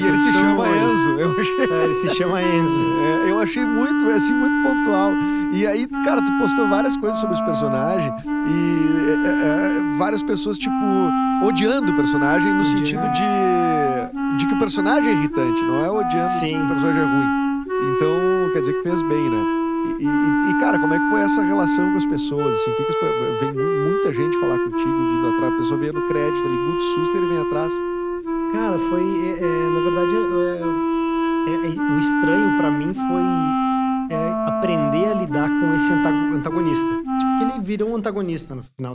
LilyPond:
\new Staff \with { instrumentName = "clarinet" } { \time 4/4 \tempo 4 = 51 d'8 e'8 fis'4 e'4 d'4~ | d'4 cis'4 a4 d'4~ | d'4 c'4 d'4 b4 | cis'8 d'8 e'8 b8 cis'4 fis'4 |
e'4 d'2 a'4 | g'8 f'8 e'4 f'2 | e'4 f'4 e'4 d'4 | c'4 a4 d'4 e'8 c'8 | }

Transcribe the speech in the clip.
E ele se chama Enzo. Eu achei, É, ele se chama Enzo. é, eu achei muito, assim, muito pontual. E aí, cara, tu postou várias coisas sobre esse personagem e é, é, é, várias pessoas, tipo, odiando o personagem no sentido Odiando. de, de que o personagem é irritante, não é odiando de que Sim. o personagem é ruim. Então, quer dizer que fez bem, né? E, e- e, cara, como é que foi essa relação com as pessoas? Assim, que que as vem mu- muita gente falar contigo, vindo atrás. A pessoa veio no crédito ali, Guto Suster, ele vem atrás. Cara, foi. é, é, na verdade, é, é, é, o estranho pra mim foi é, aprender a lidar com esse antago- antagonista. Tipo, que ele virou um antagonista no final